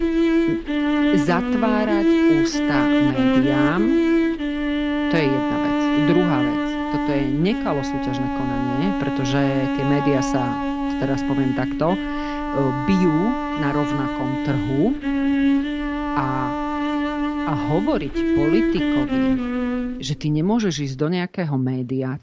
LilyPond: \new Staff \with { instrumentName = "viola" } { \time 4/4 \tempo 4 = 96 e'4 d'4 b4 e'4 | d'4 c'8 d'8 e'4 d'4~ | d'1 | cis'1~ |
cis'2. d'4~ | d'1 | cis'4 d'2.~ | d'4 e'4 d'8 c'8 b4 | }